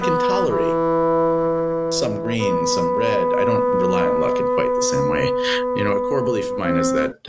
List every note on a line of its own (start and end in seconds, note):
0.00 0.47 B3
0.47 2.36 E3
2.37 6.61 B3
6.61 7.08 C4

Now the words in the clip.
can tolerate some green, some red. I don't rely on luck in quite the same way. You know, a core belief of mine is that